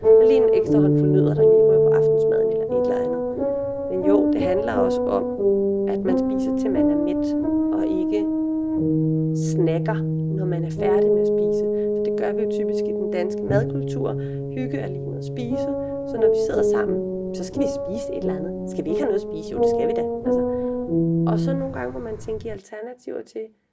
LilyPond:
\new Staff \with { instrumentName = "tuba" } { \time 4/4 \tempo 4 = 89 a4 d4 a2 | b4 cis'4 d'8 cis'8 b4 | g4 c'4 d'4 dis'4~ | dis'4 dis2. |
gis1 | cis2. cis'4 | a8 gis8 fis4 cis'4 fis4 | gis4 ais4 b4 e4 | }